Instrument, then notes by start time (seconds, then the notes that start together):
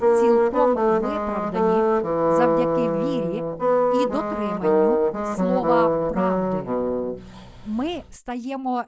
bassoon
0.00 A#3
0.52 B3
0.75 A3
1.01 G#3
1.53 A3
2.02 E3
3.58 B3
4.08 G#3
4.61 D#3
5.12 G#3
5.36 F#3
5.61 E3
6.14 F#3
6.64 B2